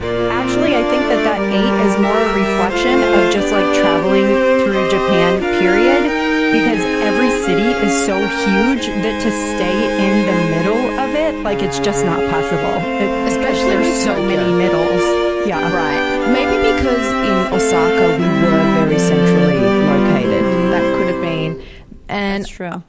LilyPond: <<
  \new Staff \with { instrumentName = "violin" } { \time 4/4 \tempo 4 = 89 d''2. e''4 | f''4 d''4 c''4 dis''4 | f''4 g''4 gis''4 f''4 | g''4 gis''2.~ |
gis''4 f''2.~ | f''4 d''2 g''4 | f''4 e''4 f''4 e''4 | d''2 c''2 | }
  \new Staff \with { instrumentName = "violin" } { \time 4/4 f'2 ais'2 | c''4 g'2 c''4 | ais'2 gis'2 | ais'4 c''2.~ |
c''4 gis'2 c''4~ | c''4 ais'2 g'4~ | g'2 a'4 e'4 | a'4 g'8 f'8 e'2 | }
  \new Staff \with { instrumentName = "viola" } { \time 4/4 ais8 c'8 d'4 g'2 | f'4 d'4 c'4 g'4 | f'4 dis'2 cis'4~ | cis'4 dis'2.~ |
dis'4 cis'2 c'4~ | c'4 f'2 d'4~ | d'4 c'2.~ | c'4 b4 g2 | }
  \new Staff \with { instrumentName = "cello" } { \time 4/4 ais,4 ais8 a8 g4 a8 g8 | a4 b4 c'2 | d'4 dis'4 c'4 cis'4 | ais4 gis2.~ |
gis4 cis4 cis'4 a4~ | a4 ais2 b4~ | b4 c'4 a4 g4 | f4 g4 c2 | }
>>